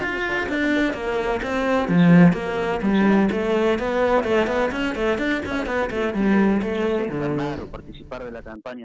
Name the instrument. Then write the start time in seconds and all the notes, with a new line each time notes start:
cello
0.00 F4
0.48 D4
0.93 A#3
1.42 C4
1.88 F3
2.33 A#3
2.82 G3
3.31 A3
3.78 B3
4.23 A3
4.46 B3
4.71 C#4
4.95 A3
5.18 D4
5.45 C#4
5.66 B3
5.90 A3
6.14 G3
6.62 A3
7.08 D3